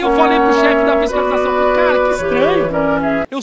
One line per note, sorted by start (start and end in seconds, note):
0.00 1.10 A#3
0.00 1.09 C#4
0.00 1.07 C#5
0.00 0.55 F#5
0.55 1.09 E5
1.07 2.19 B3
1.07 2.18 F#4
1.07 2.71 B4
1.07 2.17 D5
2.17 3.25 E3
2.17 2.69 G4
2.17 2.71 C#5
2.69 3.24 C#4
2.69 2.99 A#4
2.69 2.99 D5
3.02 3.25 G#4
3.02 3.25 E5